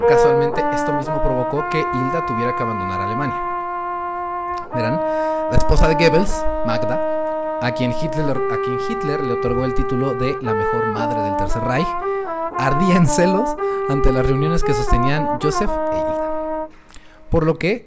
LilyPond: \new Staff \with { instrumentName = "trombone" } { \time 4/4 \tempo 4 = 115 ais4 d'4 dis'4 f'4~ | f'1~ | f'4 dis'2 d'4 | dis'1 |
g'1 | a'4 d'4 e'8 f'8 g'8 e'8 | f'4 d'4 g'2 | gis'8 f'8 d'8 g'16 f'16 dis'2 | }